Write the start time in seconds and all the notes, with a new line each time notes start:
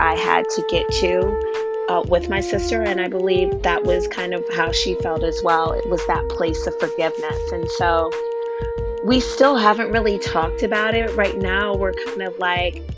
0.00 A4
2.08 F4
3.12 G4
3.60 G#4
4.15 A#4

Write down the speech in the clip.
I had to get to uh, with my sister. And I believe that was kind of how she felt as well. It was that place of forgiveness. And so we still haven't really talked about it. Right now, we're kind of like,